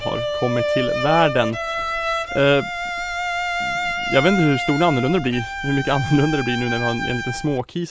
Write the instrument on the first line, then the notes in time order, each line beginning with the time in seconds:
violin
0.00 D5
1.53 E5
2.26 F5
5.31 G5